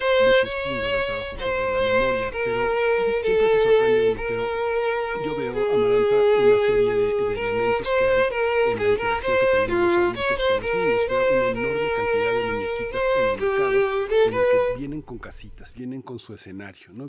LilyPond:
\new Staff \with { instrumentName = "violin" } { \time 4/4 \tempo 4 = 130 c''4 cis''2 c''4~ | c''4 ais'2 a'4~ | a'4 ais'2. | gis'1 |
ais'4 c''4 ais'4 gis'8 ais'8 | c''4 f'4 cis''8 c''8 ais'4 | c''4 ais'2. | c''4 g'4. a'8 b'4 | }